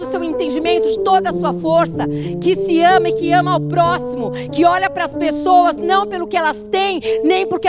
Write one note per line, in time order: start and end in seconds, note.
0.01 0.30 C4
0.30 0.62 B3
0.64 0.96 A3
0.96 1.28 G3
1.29 1.60 F3
1.60 1.92 E3
1.93 2.23 D3
2.23 2.54 F3
2.54 2.86 G3
2.88 3.19 A3
3.19 3.83 D3
3.84 4.48 B3
4.48 5.12 C#4
5.12 5.76 D4
5.76 7.02 G#3
7.02 7.66 A3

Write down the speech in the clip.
o seu entendimento, de toda a sua força, que se ama e que ama ao próximo, que olha para as pessoas não pelo que elas têm, nem porque